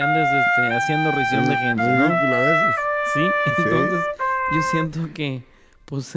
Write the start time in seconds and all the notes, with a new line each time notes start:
0.00 F5
0.70 G5
1.77 F5
2.09 E5
2.77 D5
4.19 C5